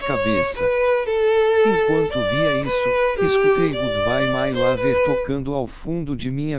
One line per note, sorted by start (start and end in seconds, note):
0.00 0.53 C#5
0.56 1.06 B4
1.06 2.10 A4
2.10 2.63 D5
2.65 3.16 B4
3.16 3.70 G4
3.72 4.52 D5
4.54 4.76 C5
4.76 5.30 B4